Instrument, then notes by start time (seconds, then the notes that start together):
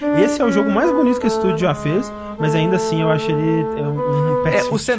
bassoon
0.00 D4
0.39 C#4
0.81 B3
1.20 A3
1.58 G#3
2.37 A3
3.94 B3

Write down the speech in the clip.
Esse é o jogo mais bonito que esse estúdio já fez, mas ainda assim eu acho ele é um, um É, péssimo o estilo.